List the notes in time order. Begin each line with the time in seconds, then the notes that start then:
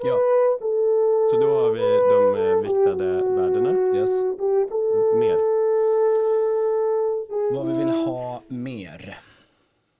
0.00 B4
0.61 A4
1.77 B4
2.35 A4
2.65 G4
2.92 F#4
4.38 G4
4.70 A4
7.29 G#4
7.58 E4